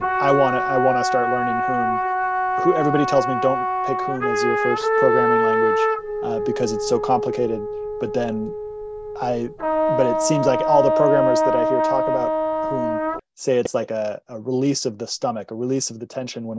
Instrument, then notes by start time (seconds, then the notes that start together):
trombone
0.01 F#4
4.21 G#4
4.81 A4
5.99 G#4
9.59 D#4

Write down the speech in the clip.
I want to I want to start learning Hoon. Who everybody tells me don't pick Hoon as your first programming language uh, because it's so complicated. But then I but it seems like all the programmers that I hear talk about Hoon say it's like a, a release of the stomach, a release of the tension when